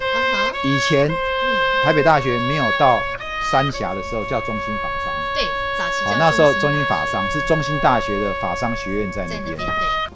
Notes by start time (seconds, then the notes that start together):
0.00 C5
0.52 C#5
1.08 C5
2.11 C#5
3.19 D#5
3.72 C#5
9.57 D#5